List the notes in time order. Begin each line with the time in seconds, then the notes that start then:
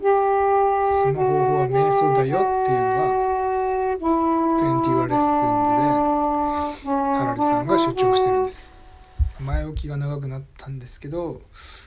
0.00 G4
1.13 F#4
1.68 G4
2.27 F#4
3.98 E4
5.06 D4
6.82 C#4
7.35 D4
7.64 E4
7.93 F#4